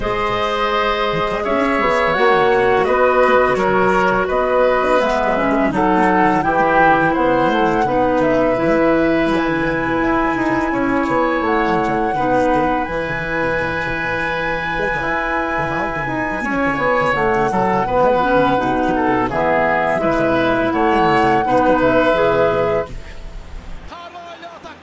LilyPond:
<<
  \new Staff \with { instrumentName = "flute" } { \time 4/4 \tempo 4 = 84 dis''2 e''4 fis''4 | dis''4 cis''4 dis''4 e''4 | fis''4 g''4 fis''4. e''8~ | e''4 gis''2. |
fis''2 gis''2~ | gis''1 | fis''2. e''4~ | e''4 fis''4. e''4. | }
  \new Staff \with { instrumentName = "oboe" } { \time 4/4 c''2 cis''2 | b'4 ais'4 b'2 | a'4 g'4 c''4 b'4~ | b'2. cis''4~ |
cis''4 b'2.~ | b'2. cis''4~ | cis''8 a'8 b'4. a'8 gis'4 | b'4 cis''4 b'2 | }
  \new Staff \with { instrumentName = "clarinet" } { \time 4/4 gis'2. fis'4~ | fis'2. b8 cis'8 | dis'4 e'2 dis'4 | e'1~ |
e'4 dis'4 e'2~ | e'1~ | e'4. cis'8 dis'4 b4 | e'2 dis'4 gis'4 | }
  \new Staff \with { instrumentName = "bassoon" } { \time 4/4 gis2 cis'8 b8 ais4 | b4 fis4 b4 gis4 | fis4 e4 b8 a8 b4 | e2 e'8 dis'8 cis'8 b8 |
a4 b4 e2~ | e4 e'4. dis'8 cis'8 b8 | a8 fis8 b4 b,4 e4 | gis4 a4 b4 e4 | }
>>